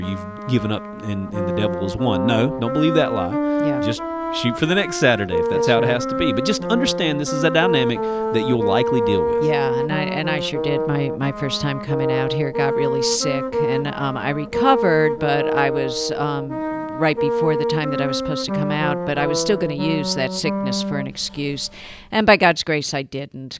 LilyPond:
\new Staff \with { instrumentName = "bassoon" } { \time 4/4 \tempo 4 = 91 gis2 f4 c4 | c'4 d'4 e'4 f'4 | ais4 c'4 f4 c'8 ais8 | a4 ais2 fis8 f8 |
dis4 gis4 dis4 ais4 | c'8 ais8 gis4 ais4 dis4~ | dis4 dis'4 ais4 c'4 | g8 f8 e4 fis4 g4 | }